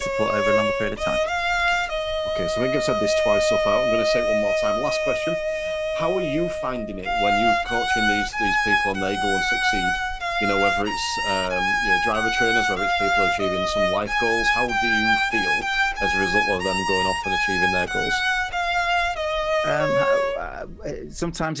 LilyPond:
\new Staff \with { instrumentName = "violin" } { \time 4/4 \tempo 4 = 94 cis''4. dis''8 f''4 dis''4~ | dis''1~ | dis''2. f''4 | fis''4 gis''4 fis''2 |
f''4 ais''4 gis''4 fis''4 | f''4 dis''4 gis''4 g''4 | gis''8 g''8 gis''4 ais''4 gis''4 | fis''4 f''4 dis''4 cis''4 | }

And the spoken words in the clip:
support over a longer period of time. Okay, so I think I've said this twice so far. I'm going to say it one more time. Last question: How are you finding it when you're coaching these these people and they go and succeed? You know, whether it's um, you know driver trainers, whether it's people achieving some life goals. How do you feel as a result of them going off and achieving their goals? um, uh, sometimes